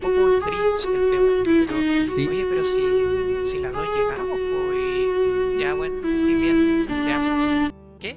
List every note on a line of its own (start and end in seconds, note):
0.02 0.41 F#4
0.41 0.82 G#4
0.83 1.45 F#4
1.45 1.66 E4
1.70 2.07 D#4
2.07 3.73 F#4
3.73 4.15 G#4
4.16 6.03 F#4
6.03 6.86 E4
6.88 7.70 D4